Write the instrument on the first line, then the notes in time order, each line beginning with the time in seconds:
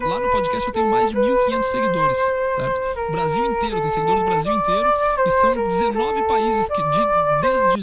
flute
0.00 B4
0.74 A4
1.13 B4
1.50 C5
2.95 A#4
3.70 A4
4.44 D5
5.17 C5
5.55 A#4
5.94 A4
6.69 D5
7.43 C5